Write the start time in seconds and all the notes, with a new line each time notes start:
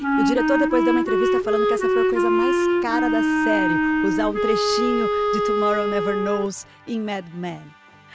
0.00 C#4
0.34 D#4
0.69 E4
1.05 F#4
1.43 G#4
1.78 F#4
2.13 F4
2.86 D#4
4.32 G#4